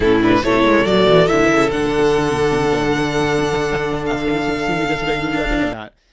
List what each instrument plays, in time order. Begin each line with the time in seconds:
0.00 cello A2, viola C#4, violin E4 A4
0.21 viola D4, violin B4
0.43 cello A3, viola E4, violin A4 C#5
0.63 cello G#3
0.85 cello F#3, viola F#4, violin D5
1.08 cello E3
1.27 cello D3, viola E4, violin E5
1.52 cello C#3
1.71 cello D3, viola D4, violin F#5
4.05 violin F5
5.32 cello D4